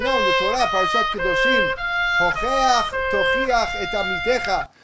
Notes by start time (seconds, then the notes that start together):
0.00 C5
0.58 D#5
1.18 C5
1.77 F5
2.34 D#5
2.92 C5
3.48 F5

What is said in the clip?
know in the Torah, Parashat Kedoshim, tochiach.